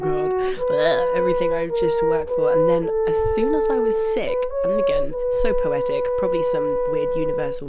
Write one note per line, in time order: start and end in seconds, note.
0.00 0.56 F#4
0.57 1.69 B4
1.69 2.26 A#4
2.27 2.81 B4
2.81 4.23 A4
4.26 4.49 B4
4.49 5.06 C#5
5.10 7.64 B4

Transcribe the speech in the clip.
god, everything I've just worked for. And then as soon as I was sick, and again, so poetic, probably some weird universal